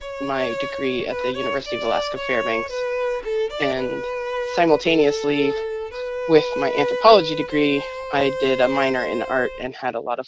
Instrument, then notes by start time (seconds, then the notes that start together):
violin
0.00 C#5
1.08 B4
1.33 C#5
1.65 D5
2.15 C#5
2.69 B4
3.24 A4
3.49 D5
3.75 B4
4.84 A4
5.90 B4
7.48 C5